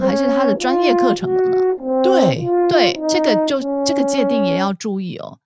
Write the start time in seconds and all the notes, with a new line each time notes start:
0.00 C#4
0.59 F4
1.18 F#4
1.78 C4
2.37 F4
2.94 D#4
3.53 C#4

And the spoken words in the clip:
还是他的专业课程了呢？对对，这个就这个界定也要注意哦。